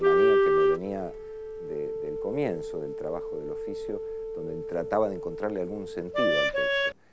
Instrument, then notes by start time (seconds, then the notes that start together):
clarinet
0.00 G4
0.77 A4
6.13 D5
6.53 C#5